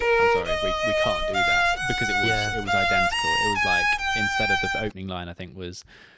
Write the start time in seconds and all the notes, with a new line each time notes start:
0.00 A#4
0.45 D#5
1.33 F5
1.76 F#5
2.66 F5
3.11 A#5
3.55 G#5
3.98 G5